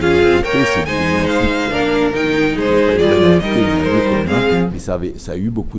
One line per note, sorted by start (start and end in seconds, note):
0.00 0.22 C#4
0.00 0.42 F4
0.00 0.43 G#4
0.00 0.43 F5
0.22 0.43 C4
0.42 0.86 A#3
0.42 0.85 A#4
0.42 0.86 C#5
0.42 0.85 G5
0.85 1.70 G#3
0.85 1.70 D#4
0.85 1.72 C5
0.85 1.26 G#5
1.26 2.11 F5
1.70 2.12 A#3
1.70 2.13 D4
1.70 2.55 A#4
2.13 2.56 D#3
2.13 2.98 D#4
2.13 2.57 G5
2.55 2.99 G#3
2.55 3.40 G#4
2.55 2.98 C5
2.98 3.20 G3
2.98 3.41 F4
2.98 3.39 D5
3.20 3.41 F3
3.39 3.63 G3
3.39 4.25 D#4
3.39 4.27 A#4
3.39 3.82 D#5
3.64 3.84 D#3
3.84 4.04 G#3
3.84 4.26 C5
4.04 4.26 G3
4.25 4.48 G#3
4.25 4.67 C4
4.25 4.70 G#4
4.25 4.69 F5
4.51 4.72 F3